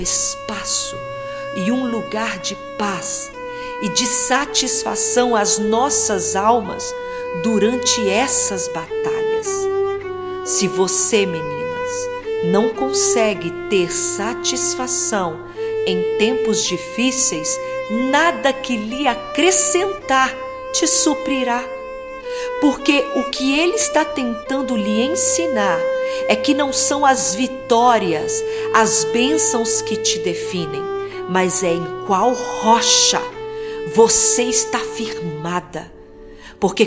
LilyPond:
\new Staff \with { instrumentName = "violin" } { \time 4/4 \tempo 4 = 54 cis''2. b'4 | a'2 b'2 | a'8 g'8 fis'4 b'4 a'8 g'8 | f'2 a'4 c''4~ |
c''4 d''4 c''2 | b'8 cis''8 d''4 c''2~ | c''4 a'2~ a'8 g'8 | fis'4 b'4 a'2 | }